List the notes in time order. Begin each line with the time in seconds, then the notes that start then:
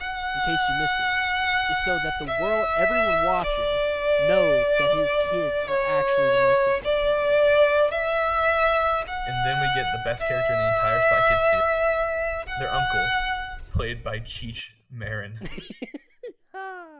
0.00 F#5
2.27 E5
3.43 D5
5.67 C#5
6.84 D5
7.90 E5
9.07 F#5
10.19 E5
12.46 F#5